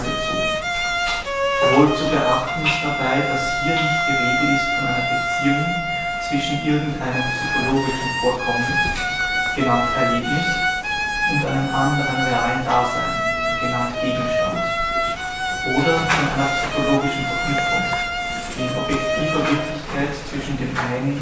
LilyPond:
\new Staff \with { instrumentName = "violin" } { \time 4/4 \tempo 4 = 97 dis''4 f''4 cis''4 dis''4 | f''1~ | f''2.~ f''8 gis''8~ | gis''8 ais''4 gis''4 fis''4 e''8~ |
e''8 fis''4 gis''4 fis''4.~ | fis''8 e''2 dis''4 e''8~ | e''8 fis''2 f''8 dis''8 f''8~ | f''2 dis''2 | }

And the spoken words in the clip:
bezogen. Wohl zu beachten ist dabei, dass hier nicht die Rede ist von einer Beziehung zwischen irgendeinem psychologischen Vorkommen, genannt Erlebnis, und einem anderen realen Dasein, genannt Gegenstand, oder von einer psychologischen Verknüpfung, in objektiver Wirklichkeit zwischen dem einen